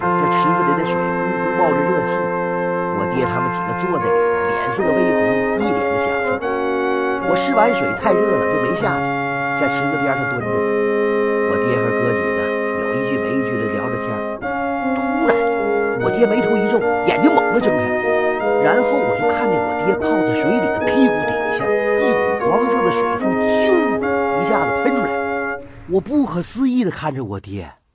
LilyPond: <<
  \new Staff \with { instrumentName = "trumpet" } { \time 4/4 \tempo 4 = 75 c''1~ | c''4 cis''4 dis''4 f''4 | fis''4 f''4 dis''4 f''4~ | f''4 dis''2.~ |
dis''2 f''2 | fis''4 f''4 dis''4 f''4~ | f''4 fis''4 gis''4 dis''4 | cis''4 dis''4 f''2 | }
  \new Staff \with { instrumentName = "horn" } { \time 4/4 a'1~ | a'4 ais'4 gis'2 | fis'4 cis''4 gis'2~ | gis'1~ |
gis'2. ais'4~ | ais'4. gis'8 fis'4 b'4 | ais'2 gis'8 ais'16 gis'16 b'4 | ais'4 gis'2. | }
  \new Staff \with { instrumentName = "trombone" } { \time 4/4 f'4 c'2. | f'2 dis'4 cis'8. c'16 | cis'2 c'4 cis'4~ | cis'4 c'2.~ |
c'2 cis'2 | dis'4 d'4 dis'2 | d'4 dis'2 gis'8 fis'8 | f'4 dis'4 cis'2 | }
  \new Staff \with { instrumentName = "tuba" } { \time 4/4 f1~ | f4 ais4 c'4 cis'4 | ais4 fis4 gis4 cis4~ | cis4 gis2.~ |
gis2 cis'8 c'8 ais8 gis8 | fis8 gis8 ais4 b8 ais8 gis4 | ais4 dis'8 cis'8 b8 ais8 gis4 | ais4 c'4 cis'2 | }
>>